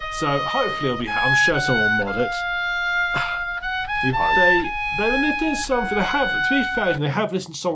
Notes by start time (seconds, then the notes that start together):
0.00 D#5
1.06 G#5
1.53 F#5
2.06 F5
3.61 F#5
3.87 G#5
4.12 A5
4.63 G#5
5.70 F#5